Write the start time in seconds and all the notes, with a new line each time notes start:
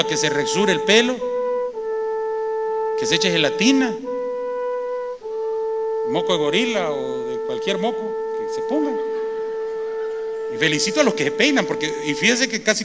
0.01 A4
1.18 B4
1.73 A4
4.03 B4
5.21 A4